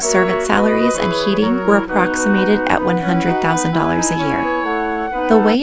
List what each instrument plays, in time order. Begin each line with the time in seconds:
0.00 bassoon A#3, clarinet F#4, oboe C#5, flute E5
0.48 bassoon B3, oboe B4, flute D#5
0.93 bassoon E3, clarinet G#4, flute C#5
1.40 bassoon F#3, clarinet F#4, oboe A#4
1.64 clarinet E4
1.87 bassoon B2, clarinet D#4, oboe F#4, flute B4
2.76 bassoon B3, oboe B4, flute F#5
3.01 bassoon C#4, clarinet E4
3.24 bassoon D#4, clarinet F#4
3.49 bassoon B3, clarinet D#4
3.70 clarinet E4, bassoon E4, flute G#5
3.95 bassoon D#4
4.17 bassoon C#4, oboe C#5
4.41 bassoon B3
4.62 bassoon A3, flute F#5
5.11 bassoon B3, clarinet D#4, oboe B4
5.32 oboe A4